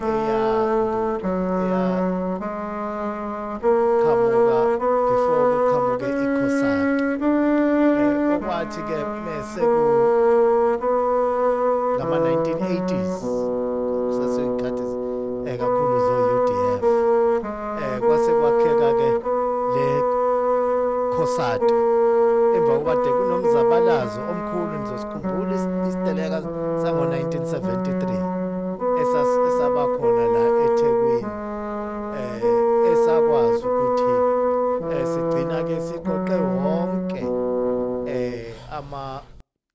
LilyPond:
\new Staff \with { instrumentName = "bassoon" } { \time 4/4 \tempo 4 = 50 a4 fis4 gis4 ais4 | b4 cis'4 d'4 gis4 | ais4 b4 e8 fis8 b,4~ | b,4 b4 ais8 gis8 ais4 |
b2 ais4 b8 ais8 | gis4 fis4 e4 fis4 | b4 ais4 gis4 ais4 | b4 e4 fis4 b,4 | }